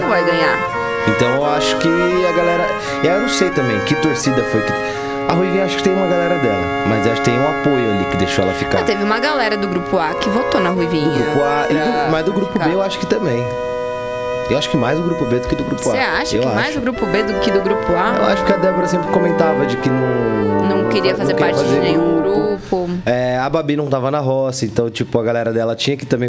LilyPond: <<
  \new Staff \with { instrumentName = "violin" } { \time 4/4 \tempo 4 = 85 c''4 cis''4 dis''2 | f''4 g''4 gis''4 f''4~ | f''1~ | f''2~ f''16 cis''4 fis''8.~ |
fis''4~ fis''16 dis''2~ dis''8.~ | dis''1 | e''8 d''8 c''2 b'4 | a'2 g'2 | }
  \new Staff \with { instrumentName = "trumpet" } { \time 4/4 a'4 ais'4 gis'8 ais'8 c''4 | cis''2 dis''4 cis''4~ | cis''1~ | cis''2~ cis''16 gis'4 cis''8.~ |
cis''4~ cis''16 b'2~ b'8.~ | b'1 | g'4 a'2 g'4~ | g'4 fis'4 d'2 | }
  \new Staff \with { instrumentName = "trombone" } { \time 4/4 f'2 dis'4 gis'4~ | gis'4 ais'4 gis'2~ | gis'1~ | gis'2~ gis'16 f'4 fis'8.~ |
fis'1~ | fis'1 | e'2 d'2 | e'4 d'8 c'8 ais2 | }
  \new Staff \with { instrumentName = "bassoon" } { \time 4/4 f4 ais4 c'4 gis4 | cis'4 c'8 ais8 c'4 cis'4~ | cis'1~ | cis'2~ cis'16 b4 ais8.~ |
ais4~ ais16 b2~ b8.~ | b1 | c'8 b8 a8 g8 fis4 g4 | c4 d4 g,2 | }
>>